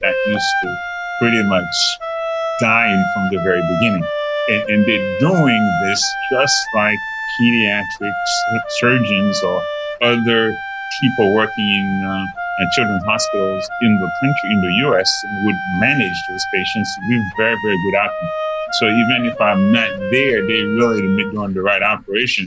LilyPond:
\new Staff \with { instrumentName = "clarinet" } { \time 4/4 \tempo 4 = 90 c''8 g''8 f''2 e''4 | f''4 e''4 d''4 c''4 | f''4 g''4 a''2 | f''4 d''2 g''4~ |
g''2~ g''8 f''4 dis''8~ | dis''8 f''2 g''4.~ | g''4. gis''8 ais''4 dis''4 | f''8. dis''16 cis''4 c''8 ais'4. | }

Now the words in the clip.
that used to pretty much die from the very beginning. And, and they're doing this just like pediatric surgeons or other people working in uh, and children's hospitals in the country, in the U.S., would manage those patients with very, very good outcome. So even if I'm not there, they really admit doing the right operation.